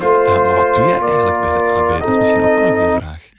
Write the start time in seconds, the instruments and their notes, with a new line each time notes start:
0.00 tuba A3, trombone F4, trumpet C5, horn C5
0.99 tuba A#3, horn A#4, trumpet D5
2.00 tuba C4, trombone D#4, horn A4, trumpet D#5